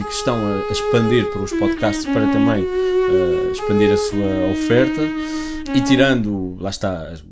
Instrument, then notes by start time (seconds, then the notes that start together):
viola
0.00 G#4
1.52 E4
1.78 D#4
2.05 C#4
2.55 F#4
3.58 G#4
4.11 D#4
5.65 C#4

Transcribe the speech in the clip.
e que estão a, a expandir para os podcasts para também uh, expandir a sua oferta. E tirando, lá está, as,